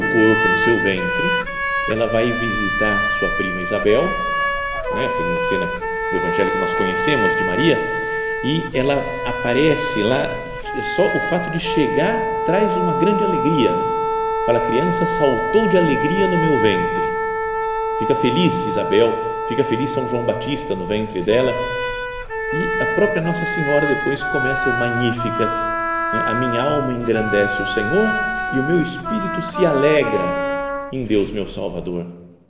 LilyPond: \new Staff \with { instrumentName = "oboe" } { \time 4/4 \tempo 4 = 62 a'4 b'8 cis''8 d''2 | cis''4 b'4 a'2~ | a'4 b'2 gis'4 | a'1~ |
a'1~ | a'2 b'4 a'4 | gis'4 fis'4 e'2 | fis'2 e'8 d'8 cis'4 | }